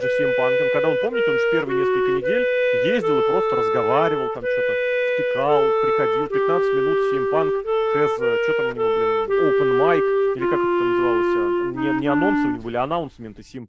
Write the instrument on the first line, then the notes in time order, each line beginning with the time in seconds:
clarinet
0.00 B4
1.11 A#4
1.66 F#4
2.21 B4
3.00 A4
4.41 B4
5.46 A4
6.30 G4
7.64 A4
8.18 A#4
8.76 A4
9.27 G4
10.38 F4
11.73 D#4
12.02 D4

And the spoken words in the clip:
же CM Панком, когда он, помните, он же первые несколько недель ездил и просто разговаривал там что-то, втыкал, приходил, 15 минут CM Punk has, что там у него, блин, open mic, или как это там называлось, а, не, не анонсы у него были, а анонсменты CM